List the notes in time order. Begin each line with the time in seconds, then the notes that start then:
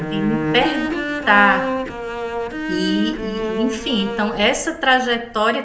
0.00 D#3
0.61 D#4
0.93 D4
1.23 C4
1.88 A#3
2.51 D#4
3.17 A3
3.78 A#3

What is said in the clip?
de me perguntar. E, e, enfim, então, essa trajetória,